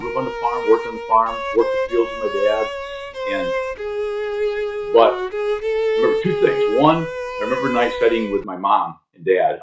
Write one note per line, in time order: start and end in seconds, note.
0.00 1.24 A#4
1.26 1.58 C#5
1.59 1.88 C5
1.88 3.13 C#5
3.13 3.76 C5
3.77 4.99 G#4
4.99 5.30 F#4
5.31 5.62 G#4
5.62 6.24 A4
6.24 6.86 G#4
6.86 8.42 B4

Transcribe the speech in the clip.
Grew up on the farm. Worked on the farm. Worked the fields with my dad. And but I remember two things. One, I remember a night setting with my mom and dad.